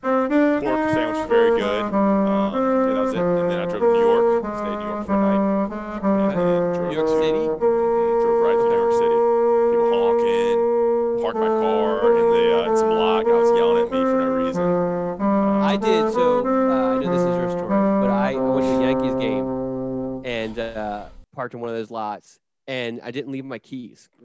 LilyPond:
\new Staff \with { instrumentName = "bassoon" } { \time 4/4 \tempo 4 = 95 c'8 d'8 dis'4 ais8 gis8 g4 | c'4 f4 ais4 gis4 | g4 gis8 g8 f4 dis4 | ais1~ |
ais2 a4 ais4 | a4 ais4 c'4 f4 | g4 a8 b8 c'4 f4 | g4 c2. | }